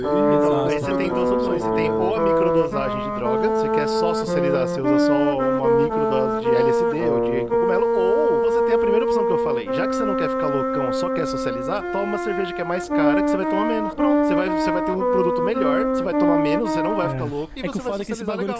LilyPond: \new Staff \with { instrumentName = "bassoon" } { \time 4/4 \tempo 4 = 112 d4. cis8 b,4 a,4 | e4 gis4 a2 | f4 d'4 c'8 ais8 a4 | ais4 ais,4 ais2~ |
ais2 c'2~ | c'2 f'2 | d'4 dis'4 d'4 dis'4 | b4 c'4 d'4 dis'4 | }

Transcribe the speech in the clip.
Aí, Então, Exato. aí você tem duas opções. Você louco, tem já. ou a microdosagem de droga, você quer só socializar, você usa só uma microdose de LSD ou de cogumelo, ou você tem a primeira opção que eu falei. Já que você não quer ficar loucão, só quer socializar, toma uma cerveja que é mais cara, que você vai tomar menos. Pronto. Você vai, você vai ter um produto melhor, você vai tomar menos, você não vai ficar louco e é que você o foda é que esse bagulho legal.